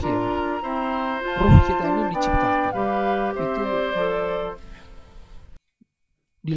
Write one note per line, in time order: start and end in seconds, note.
0.00 0.61 D4
0.00 0.61 F4
0.00 0.62 A#4
0.00 1.22 A#5
0.61 1.20 C4
0.61 1.22 E4
0.61 2.13 C5
1.20 2.11 F4
1.20 1.81 F4
1.20 2.13 A5
1.81 2.11 D4
2.12 2.73 B3
2.12 2.72 D4
2.12 2.73 D5
2.12 2.71 G5
2.71 3.34 G3
2.71 3.94 G4
2.71 3.34 B4
2.71 3.32 F5
3.35 3.94 C4
3.35 4.56 C5
3.35 3.64 E5
3.64 4.54 D5
3.94 4.54 F3
3.94 4.57 A4